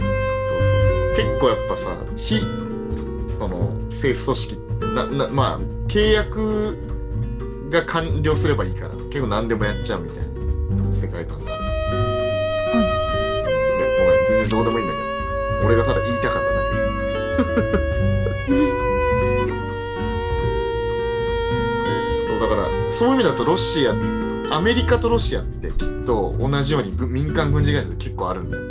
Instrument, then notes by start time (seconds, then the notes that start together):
violin
0.00 C5
1.97 A#4
11.46 D#5
13.46 C5
14.49 C#5
18.48 B4
19.49 A#4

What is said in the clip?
そうそうそう。結構やっぱさ、非その政府組織ってなな、まあ、契約が完了すればいいから、結構何でもやっちゃうみたいな世界観があるからさ。はい。うん、いや、ごめん、全然どうでもいいんだけど、俺がただ言いたかっただけで。だから、そういう意味だとロシア、アメリカとロシアってきっと同じように民間軍事会社って結構あるんだよ。